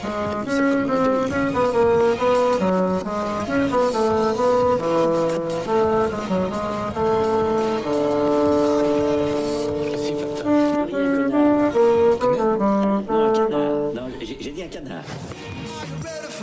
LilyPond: \new Staff \with { instrumentName = "bassoon" } { \time 4/4 \tempo 4 = 138 gis4 cis'4 c'4 cis'8 b8 | ais4 b4 fis4 gis4 | cis'8 b8 a4 b4 e4~ | e4 a4 gis8 fis8 gis4 |
a2 d2~ | d1 | d'4 cis'4 d'4 ais4 | b8 a8 g4 a4 d4 | }